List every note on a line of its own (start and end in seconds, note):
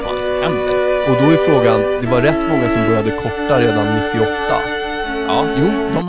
0.00 2.03 B3
0.00 1.03 F#4
0.00 2.02 B4
0.00 2.00 D5
1.03 2.03 G4
2.04 3.04 C#4
2.04 3.03 E4
2.04 6.02 A4
2.04 3.04 E5
3.03 5.03 D4
3.03 6.02 F#5
5.03 6.02 A3
5.03 6.02 C#4